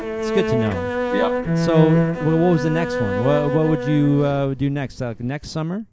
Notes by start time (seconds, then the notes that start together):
0.00 A3
0.72 B3
1.45 E3
2.14 B3